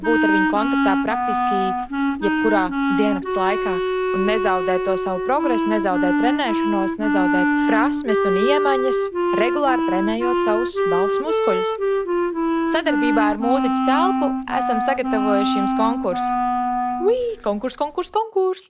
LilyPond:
\new Staff \with { instrumentName = "clarinet" } { \time 4/4 \tempo 4 = 112 dis'4 cis'4 b4. cis'8 | dis'4 cis'4 fis'2~ | fis'2 e'4 d'4 | e'4 d'2 g'4~ |
g'4 f'4 e'4 f'4 | g'4 a'4 g'8 f'8 e'4 | d'4 c'2 b4 | c'2 b2 | }